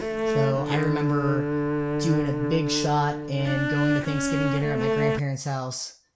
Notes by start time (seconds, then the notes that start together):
0.00 A3
0.54 D3
3.45 D4
4.04 C#4
4.61 A3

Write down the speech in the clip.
So I remember doing a big shot and going to Thanksgiving dinner at my grandparents' house,